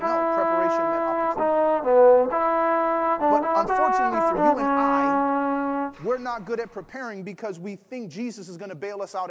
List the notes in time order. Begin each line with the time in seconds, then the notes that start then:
0.00 E4
1.38 D#4
1.83 B3
2.31 E4
3.19 D4
3.42 E4
3.67 F#4
4.12 E4
4.36 D4
4.56 C#4